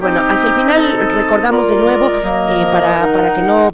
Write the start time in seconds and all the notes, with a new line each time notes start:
0.00 C4 D#4 G4 D#5
0.74 A4
1.47 A#3 F4 A#4 D5
1.84 G#3
2.22 F#3 A#3 D#5
2.59 F3
2.96 D#3 D#4 F#5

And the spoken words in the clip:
bueno, hacia el final recordamos de nuevo eh, para, para que no